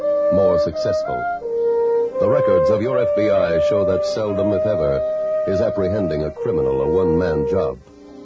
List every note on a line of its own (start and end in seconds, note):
0.00 0.71 D5
0.72 1.04 D#5
1.04 1.39 F5
1.41 2.11 A#4
2.11 2.81 C5
2.82 4.24 D5
4.26 6.37 D#5
6.37 7.75 A#4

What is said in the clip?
more successful. The records of your FBI show that seldom, if ever, is apprehending a criminal a one man job.